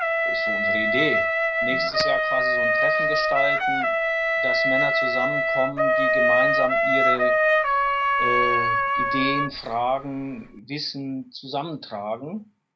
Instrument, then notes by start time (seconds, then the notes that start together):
trumpet
0.00 E5
1.93 D#5
3.35 E5
3.59 F#5
3.83 E5
5.77 D#5
6.69 E5
7.18 D#5
7.63 C#5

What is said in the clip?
ist so unsere Idee, nächstes Jahr quasi so ein Treffen gestalten, dass Männer zusammenkommen, die gemeinsam ihre äh, Ideen, Fragen, Wissen zusammentragen.